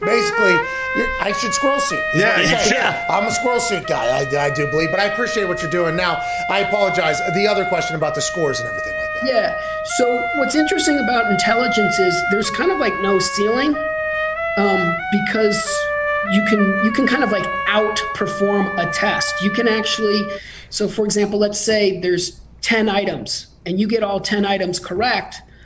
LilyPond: \new Staff \with { instrumentName = "trumpet" } { \time 4/4 \tempo 4 = 94 gis'8 ais'8 c''4 cis''4 dis''4 | f''2 dis''2~ | dis''4. f''2~ f''8~ | f''8 dis''2. f''8~ |
f''8 fis''4 f''2 cis''8~ | cis''4. dis''4 e''4 fis''8 | e''8 d''4 e''8 d''8 cis''4.~ | cis''8 d''2.~ d''8 | }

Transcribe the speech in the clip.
Basically, you're, I should squirrel suit. Yeah, I'm you saying. should. I'm a squirrel suit guy. I, I do believe, but I appreciate what you're doing. Now, I apologize. The other question about the scores and everything like that. Yeah. So what's interesting about intelligence is there's kind of like no ceiling um, because you can you can kind of like outperform a test. You can actually so for example, let's say there's 10 items and you get all 10 items correct.